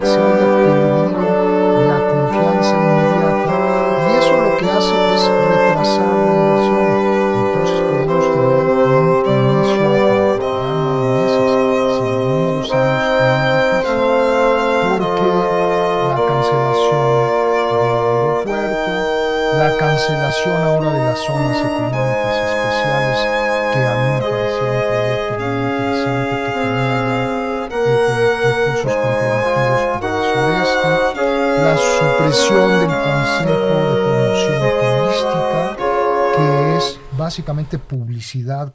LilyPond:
<<
  \new Staff \with { instrumentName = "violin" } { \time 4/4 \tempo 4 = 52 g'4 a'4 b'4 c''4 | d''8 c''8 b'2 c''4 | d''4 dis''2 g''4 | f''4 dis''4 d''2 |
g''2 ais''4 gis''4~ | gis''4 dis''4 f''2 | fis''4 gis''4 fis''4 f''4 | fis''8 f''8 dis''2 cis''4 | }
  \new Staff \with { instrumentName = "horn" } { \time 4/4 d'2 g'2 | a'4 g'2.~ | g'2. c''4~ | c''4 a'4 ais'2~ |
ais'2. c''4~ | c''2 cis''2~ | cis''4 c''4 ais'8 c''8 cis''4~ | cis''2 c''4 gis'4 | }
  \new Staff \with { instrumentName = "trombone" } { \time 4/4 b4 d'2 e'4 | d'2. c'4~ | c'8 b8 c'2 dis'4 | c'4 f'2. |
dis'1~ | dis'4 gis'2. | ais'4 dis'8 f'8 fis'4 gis'4 | cis'4 ais'4 gis'8 fis'8 f'4 | }
  \new Staff \with { instrumentName = "bassoon" } { \time 4/4 g4 fis4 g4 fis8 e8 | fis4 g4. f8 e8 c8 | g4 c2 c'4 | a4 f4 ais2 |
dis2 dis'8 d'8 gis4~ | gis2 cis'4 c'4 | ais4 gis4 dis'4 cis'8 b8 | ais8 gis8 fis4 gis4 cis4 | }
>>